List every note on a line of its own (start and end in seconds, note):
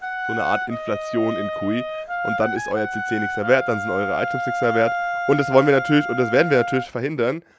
0.00 0.68 F#5
0.68 2.06 D#5
2.07 2.40 F5
2.40 2.55 F#5
2.55 2.73 G#5
2.74 3.41 F#5
3.41 6.86 F5